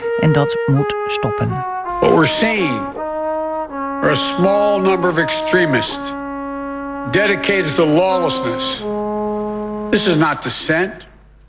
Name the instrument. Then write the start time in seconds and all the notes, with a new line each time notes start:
trombone
0.00 A#4
0.74 G#4
1.48 F#4
1.84 F4
2.19 D#4
2.58 C#4
2.96 D#4
3.69 C#4
5.16 D#4
5.90 C#4
8.07 C4
8.77 G#3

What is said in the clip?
En dat moet stoppen. What we're seeing are a small number of extremists dedicated to lawlessness. This is not dissent.